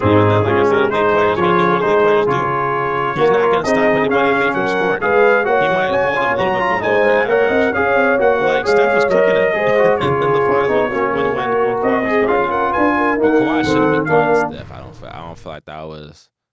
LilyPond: <<
  \new Staff \with { instrumentName = "trumpet" } { \time 4/4 \tempo 4 = 132 gis'4. ais'8 c''4 cis''4 | c''4 cis''2. | dis''4 f''4 fis''4 f''4 | fis''4 gis''4 ais''4 gis''4 |
fis''4 f''4 fis''4 f''4 | dis''2 cis''2~ | cis''2 dis''4 f''8 fis''8 | gis''4 fis''2 f''4 | }
  \new Staff \with { instrumentName = "horn" } { \time 4/4 dis'4 f'8 g'8 gis'2~ | gis'2. ais'4 | gis'2 ais'4 b'4 | cis''2. c''4 |
cis''8 dis''8 cis''4. c''8 cis''4~ | cis''4 c''4 gis'2 | fis'8 gis'8 ais'4. gis'4 ais'8 | b'8 ais'4. a'4 ais'4 | }
  \new Staff \with { instrumentName = "trombone" } { \time 4/4 c'4 cis'4 dis'4 f'4 | dis'4 f'2 fis'8 f'8 | dis'4 cis'2 gis'4 | fis'4. f'8 fis'8 f'8 dis'4 |
ais'4 gis'4 fis'4 gis'4 | ais'4 gis'8 fis'8 f'4. dis'8 | cis'4 fis'4. gis'8 f'4~ | f'4 ais4 c'4 d'4 | }
  \new Staff \with { instrumentName = "tuba" } { \time 4/4 gis,4 gis2 f4 | gis4 cis2 ais4 | c'4 cis'4 fis4 gis4 | ais8 fis8 cis'4 fis4 gis4 |
ais8 c'8 cis'8 c'8 ais4 gis4 | fis4 gis4 cis4 cis'8 b8 | ais2 c'4 cis'4 | d'4 dis'4 dis4 ais4 | }
>>